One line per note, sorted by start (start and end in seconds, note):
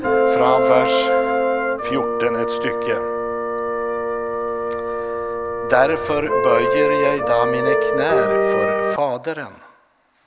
0.00 1.81 A3
0.00 1.80 C4
0.00 1.79 C5
0.00 1.77 F5
1.77 6.27 A#3
1.77 8.07 F4
1.77 6.28 A#4
1.77 6.25 D5
6.27 7.16 A3
6.27 7.17 C5
6.27 7.18 C5
7.17 7.62 A#3
7.17 8.96 A#4
7.17 8.07 D5
7.62 8.07 A3
8.08 8.96 G3
8.08 8.96 G4
8.08 8.96 D#5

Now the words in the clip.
från vers 14 ett stycke. Därför böjer jag idag mina knär för Fadern